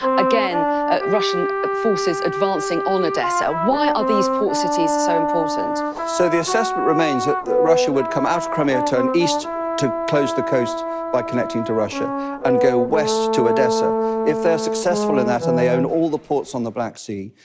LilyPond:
\new Staff \with { instrumentName = "trombone" } { \time 4/4 \tempo 4 = 121 c'4 d'4 g'2~ | g'2~ g'8 f'8 e'8 d'8 | c'4 d'2. | e'4 fis'2 b4 |
e'4. d'8 c'8 d'8 e'4~ | e'1 | cis'4 b4 a2~ | a2 gis4 e4 | }